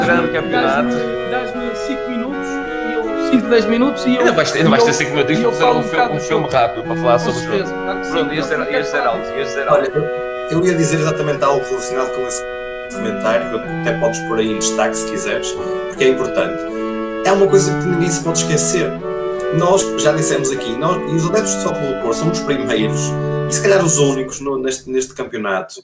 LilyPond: <<
  \new Staff \with { instrumentName = "clarinet" } { \time 4/4 \tempo 4 = 79 b'8 cis''8 dis''4 e''4 fis''4 | e''8 dis''8 e''4 dis''2~ | dis''4 gis''4 fis''4 e''4~ | e''4 dis''4 cis''4 dis''4~ |
dis''4 e''4 g''4 cis''4~ | cis''8 d''8 e''4 cis''4 fis''4 | e''4 d''4 cis''4 b'4 | e''2 d''2 | }
  \new Staff \with { instrumentName = "clarinet" } { \time 4/4 fis'4 b'2 ais'4 | gis'8 b'4 ais'8 b'2~ | b'2 ais'4 b'4 | cis''4 b'4 ais'4 b'4~ |
b'2. a'4~ | a'4 b'4 a'2 | gis'4 a'8 b'8 a'8 g'8 fis'4 | b'4 a'8 g'8 fis'2 | }
  \new Staff \with { instrumentName = "viola" } { \time 4/4 dis'8 e'8 fis'4 gis'4 cis'8 dis'8 | e'8 gis'8 fis'2.~ | fis'4 e'8 dis'8 cis'4 gis'4 | fis'1~ |
fis'4 b4 e'2 | fis'4 e'2 d'8 cis'8 | b4 fis'4 e'4 d'4~ | d'4 cis'4 a2 | }
  \new Staff \with { instrumentName = "double bass" } { \time 4/4 b,4 b8 ais8 gis4 fis8 b8 | cis'4 fis4 b2~ | b4 e4 fis4 gis4 | ais4 b4 fis4 b4~ |
b4 g8 fis8 e4 a4 | gis8 fis8 gis4 a4 d4 | e4 fis8 gis8 a8 ais8 b8 a8 | g4 a4 d2 | }
>>